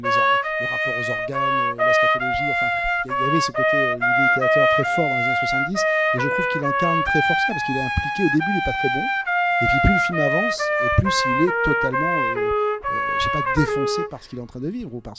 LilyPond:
\new Staff \with { instrumentName = "trumpet" } { \time 4/4 \tempo 4 = 136 cis''4 dis''2 cis''4 | dis''4 f''2 cis''4 | dis''4 f''4 dis''4 f''4~ | f''4 dis''4 b'4 cis''4 |
g''4 gis''2 g''4~ | g''4 f''2 dis''4 | d''4 c''4 ais'4 c''4 | gis'4 cis''4. c''16 ais'16 gis'4 | }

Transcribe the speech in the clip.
le rapport aux organes, la scatologie. Enfin, il y, y avait ce côté living theater très fort dans les années 70. Et je trouve qu'il incarne très fort ça, parce qu'il est impliqué. Au début, il n'est pas très bon. Et puis plus le film avance, et plus il est totalement, euh, euh, je sais pas, défoncé par ce qu'il est en train de vivre ou par